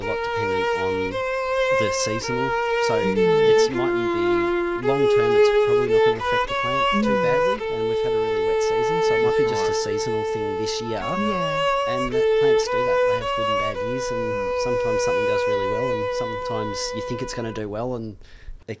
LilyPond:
\new Staff \with { instrumentName = "violin" } { \time 4/4 \tempo 4 = 109 ais'2 c''2 | ais'4.~ ais'16 a'4 f'4~ f'16~ | f'8. gis'2 a'8 b'8 cis''16~ | cis''8. b'4 a'2~ a'16~ |
a'1 | cis''2 a'4 b'4 | cis''4 b'2.~ | b'1 | }